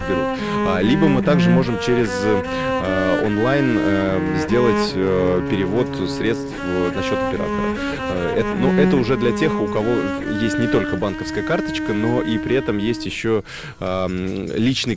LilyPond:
\new Staff \with { instrumentName = "cello" } { \time 4/4 \tempo 4 = 147 c'4 gis4 g4 f4 | ais4 b4 c'4 d'4 | dis'2 dis4 gis4 | cis1 |
cis'4 c'4 gis4 cis'8 c'8 | ais8 gis8 fis4 gis2 | cis'4 d'2 dis'4~ | dis'1 | }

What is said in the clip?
берут. А, либо мы также можем через онлайн сделать перевод средств на счет оператора. Это, но это уже для тех, у кого есть не только банковская карточка, но и при этом есть еще личный